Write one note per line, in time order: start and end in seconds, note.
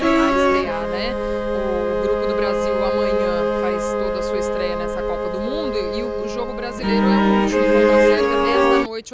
0.00 0.64 C#4
0.00 0.31 E4
0.00 0.66 C#5
0.00 0.34 E5
0.31 0.65 F#4
0.31 7.50 D#5
0.64 6.78 G#3
0.64 6.79 C5
0.71 6.82 G#4
6.81 7.50 G3
6.81 8.18 D#4
6.81 7.50 A#4
7.50 8.16 G#3
7.50 8.52 G#4
7.50 8.16 C5
8.16 8.85 A#3
8.16 8.86 C#4
8.16 8.85 C#5
8.52 8.86 G4